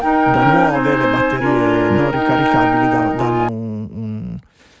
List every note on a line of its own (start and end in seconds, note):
0.00 1.40 D#4
0.00 0.36 D#4
0.00 0.72 A#4
0.00 0.70 G5
0.36 0.71 C#4
0.70 1.43 C4
0.70 1.40 C5
0.70 2.10 G#5
1.40 2.12 D4
1.40 2.09 F4
1.40 3.49 A#4
2.10 3.49 D#4
2.10 3.15 D#4
2.10 3.15 G5
3.15 3.49 F4
3.15 3.49 G#5